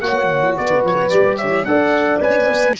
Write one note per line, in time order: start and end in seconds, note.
0.00 0.55 A#3
0.00 1.09 F#4
0.00 0.56 C#5
0.00 0.55 F#5
0.56 0.83 B3
0.56 1.38 B4
0.56 0.84 D5
0.83 1.10 F3
0.83 1.09 C#5
1.09 1.65 G3
1.09 1.64 G4
1.09 1.36 D5
1.37 1.65 C#5
1.37 1.64 E5
1.64 2.19 D4
1.64 2.20 A4
1.64 2.73 D5
1.64 2.19 F#5
2.20 2.47 C#4
2.20 2.73 B4
2.20 2.73 G#5
2.48 2.73 B3